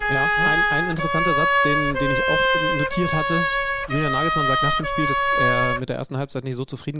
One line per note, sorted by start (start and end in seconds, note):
0.00 0.95 G#4
0.98 1.94 C#5
1.94 2.89 C5
2.89 3.86 C#5
3.89 4.82 D#5
4.82 5.79 C#5